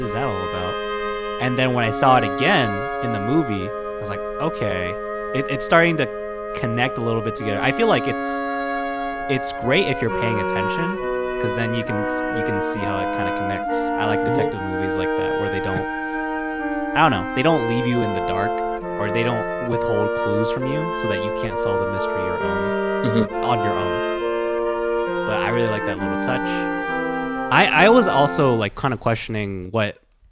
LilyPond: <<
  \new Staff \with { instrumentName = "flute" } { \time 4/4 \tempo 4 = 67 dis''2 f''2 | dis''1~ | dis''16 f''2. cis''8.~ | cis''16 dis''2 f''4.~ f''16~ |
f''16 g''2.~ g''8. | f''4 dis''4 d''4 c''4 | d''4 dis''4 f''8 dis''8 d''4 | c''4 ais'2 a'4 | }
  \new Staff \with { instrumentName = "oboe" } { \time 4/4 c''2 cis''2 | c''1~ | c''16 cis''2~ cis''8 b'8 ais'8.~ | ais'16 b'4 fis'4 b'4 ais'8.~ |
ais'2. c''4~ | c''4 a'4 ais'4 c''4 | ais'2 c''4. ais'8~ | ais'8 a'8 g'2 f'4 | }
  \new Staff \with { instrumentName = "clarinet" } { \time 4/4 gis'1~ | gis'1~ | gis'2.~ gis'16 fis'8.~ | fis'4~ fis'16 dis'2 d'8.~ |
d'16 dis'2.~ dis'8. | f'1~ | f'4 g'4 f'2~ | f'8. dis'16 d'4 c'2 | }
  \new Staff \with { instrumentName = "bassoon" } { \time 4/4 gis2 cis'4 cis4 | gis1~ | gis16 cis'2 cis4 fis8.~ | fis16 b,4 b8 ais8 gis4 ais8.~ |
ais16 dis4.~ dis16 dis'8 d'8 c'8 ais8 | a4 f4 ais4 a4 | ais8 a8 g4 a4 ais4 | f4 g8 f8 e8 c8 f4 | }
>>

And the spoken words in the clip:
is that all about?" And then when I saw it again in the movie, I was like, "Okay, it, it's starting to connect a little bit together." I feel like it's it's great if you're paying attention, because then you can you can see how it kind of connects. I like detective movies like that where they don't, I don't know, they don't leave you in the dark or they don't withhold clues from you so that you can't solve the mystery your own Mhm. on your own. But I really like that little touch. I I was also like kind of questioning what